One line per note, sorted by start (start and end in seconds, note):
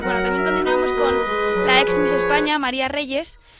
0.00 0.63 F#3
0.00 1.26 F#4
0.00 0.63 A#4
0.00 0.31 F#5
0.36 0.65 E5
0.63 0.94 B3
0.63 2.49 B4
0.63 1.86 D#5
0.95 1.26 A#3
1.26 1.53 G#3
1.26 2.49 G#4
1.53 1.84 F#3
1.86 2.47 F3
1.86 2.48 C#5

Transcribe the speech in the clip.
Bueno, también continuamos con la ex Miss España, María Reyes.